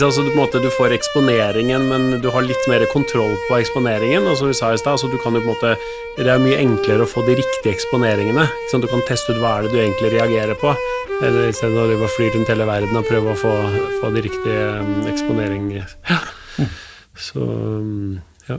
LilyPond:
\new Staff \with { instrumentName = "violin" } { \time 4/4 \tempo 4 = 122 ais'4 c''4 d''4 dis''4~ | dis''8 d''8 c''4 ais'2 | c''4 ais'2.~ | ais'8 d''4 g'4 c''4 ais'8~ |
ais'2 c''8 d''4 c''8~ | c''4. b'4 g'4 c''8~ | c''2 ais'8 a'8 g'4~ | g'4 fis'4 d'2 | }